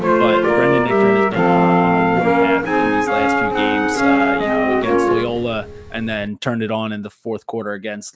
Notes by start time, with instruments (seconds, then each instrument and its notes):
0.00 double bass A3, clarinet F4, saxophone C5, trumpet C5
0.43 double bass A#3, saxophone A#4, trumpet D5
0.86 double bass G3, clarinet G4, trumpet E5
1.34 double bass F3, clarinet C4, saxophone A4, trumpet F5
2.20 double bass A#3, clarinet C#4, saxophone A#4
2.62 double bass C4, clarinet D#4, saxophone G#4, trumpet G#5
3.04 clarinet C#4, double bass C#4, trumpet F5
3.50 double bass C4, clarinet D#4, trumpet F#5
3.95 clarinet C#4, double bass C#4, trumpet F5
4.38 double bass G#3, clarinet C4, trumpet D#5
4.62 saxophone F#4
4.83 double bass A#3, clarinet C#4, saxophone F4, trumpet C#5
5.04 double bass G#3, clarinet F4